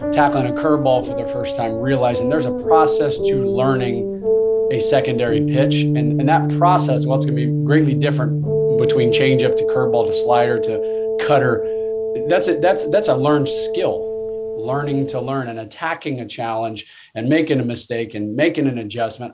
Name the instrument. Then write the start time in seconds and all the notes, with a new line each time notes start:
tuba
0.00 D4
1.05 C#4
2.11 B3
2.63 A3
3.18 G3
4.21 A3
5.27 D3
8.45 A3